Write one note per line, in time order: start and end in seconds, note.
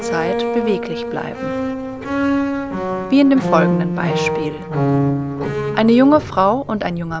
0.00 1.34 A#3
1.34 2.02 C4
2.04 2.71 C#4
2.71 3.39 F#3
3.41 4.06 F3
4.06 4.74 D#3
4.74 5.42 C#3
5.44 6.12 G#3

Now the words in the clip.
Zeit beweglich bleiben. Wie in dem folgenden Beispiel. Eine junge Frau und ein junger